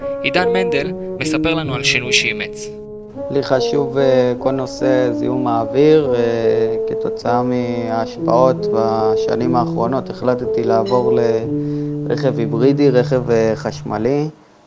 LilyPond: \new Staff \with { instrumentName = "tuba" } { \time 4/4 \tempo 4 = 147 cis'4 ais4 fis4 dis4 | cis4 gis2~ gis8. cis'16~ | cis'8. ais4 b4 cis'4 d'16~ | d'4.~ d'16 cis'4 b4 a16~ |
a4.~ a16 b2~ b16 | e4 gis4 a4 e4 | fis4 b8 a8 g4 a4 | d1 | }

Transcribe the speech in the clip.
עידן מנדל מספר לנו על שינוי שאימץ. לי חשוב אה, כל נושא זיהום האוויר. אה, כתוצאה מההשפעות בשנים האחרונות החלטתי לעבור לרכב היברידי, רכב אה, חשמלי,